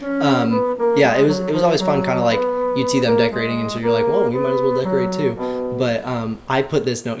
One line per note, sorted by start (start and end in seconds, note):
0.00 0.49 C#4
0.49 0.75 B3
0.78 1.03 A#3
1.03 1.26 G#3
1.26 1.52 F#3
1.52 1.78 F3
1.78 2.29 F#3
2.29 3.05 B3
3.06 3.30 A#3
3.30 3.81 G#3
3.82 4.32 A#3
4.32 4.83 B3
4.83 5.34 F#3
5.35 5.86 B2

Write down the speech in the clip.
um, yeah, it was it was always fun, kind of like you'd see them decorating, and so you're like, well, we might as well decorate too. But um, I put this note.